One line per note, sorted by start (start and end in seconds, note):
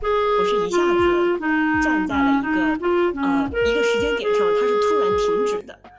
0.02 0.70 G#4
0.70 1.39 F4
1.39 2.08 D#4
2.08 2.42 C#4
2.42 2.77 D#4
2.80 3.13 F4
3.13 3.48 C#4
3.51 4.21 A#4
4.21 5.61 G#4